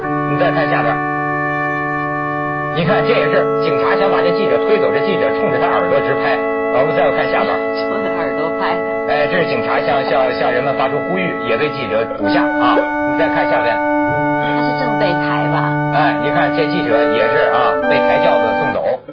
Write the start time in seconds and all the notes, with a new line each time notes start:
0.00 D3 F#4 A4 D5
2.83 A3 C#4 E5
12.17 D4 F#5
14.09 D3
15.95 D4
16.88 A4 D5
17.12 C#4
17.81 B3 D4 G5